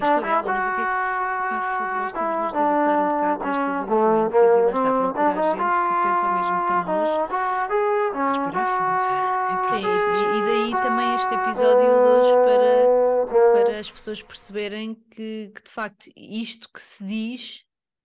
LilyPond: \new Staff \with { instrumentName = "trombone" } { \time 4/4 \tempo 4 = 140 d'8 e'8 fis'2.~ | fis'4 e'4 d'2 | cis'4 a4 ais4 c'4 | d'8 dis'8 f'2. |
dis'4 fis'4 gis'4 cis'4 | fis'2. gis'4~ | gis'4 fis'2 b4~ | b2. ais4 | }